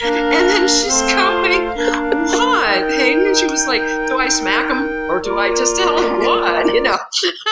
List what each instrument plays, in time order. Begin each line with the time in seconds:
0.00 bassoon A#3, clarinet D4, oboe A#4, flute F5
0.85 bassoon A3, clarinet C4, oboe C5
1.27 clarinet F4
1.75 bassoon A#3, clarinet D4, oboe A#4
2.61 bassoon D#3, clarinet D#4, flute G5
5.22 bassoon A#3, clarinet F4, flute D5